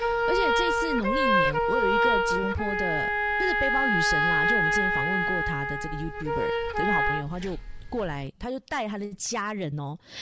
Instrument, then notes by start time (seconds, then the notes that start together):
oboe
0.00 A#4
1.03 C5
1.53 A#4
2.57 G#4
6.25 A#4
6.73 G#4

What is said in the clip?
而且这次农历年，我有一个吉隆坡的，就是背包女神啦，就我们之前访问过他的这个 YouTuber 的一个好朋友，他就。过来，他就带他的家人哦，